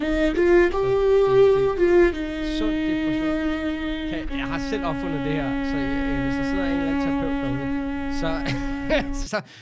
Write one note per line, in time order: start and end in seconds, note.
0.00 0.34 D#4
0.35 0.70 F4
0.71 1.77 G4
1.77 2.12 F4
2.12 4.27 D#4
4.28 9.27 C#4